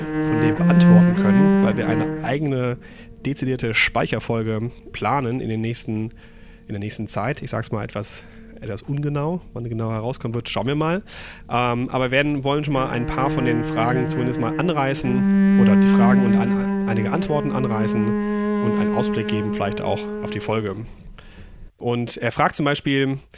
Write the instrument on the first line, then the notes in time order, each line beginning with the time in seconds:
cello
0.00 D#3
0.58 F3
1.14 G3
1.71 D#3
2.25 A#3
12.76 D#3
15.03 G3
17.26 G#3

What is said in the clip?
von dem beantworten können, weil wir eine eigene dezidierte Speicherfolge planen in, den nächsten, in der nächsten Zeit. Ich sage es mal etwas, etwas ungenau, wann genau herauskommen wird, schauen wir mal. Ähm, aber wir werden, wollen schon mal ein paar von den Fragen zumindest mal anreißen oder die Fragen und an, einige Antworten anreißen und einen Ausblick geben, vielleicht auch auf die Folge. Und er fragt zum Beispiel,